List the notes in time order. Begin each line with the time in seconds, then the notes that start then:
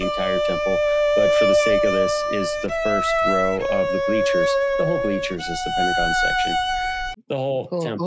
0.00 D5
2.68 E5
3.60 C#5
5.37 F#5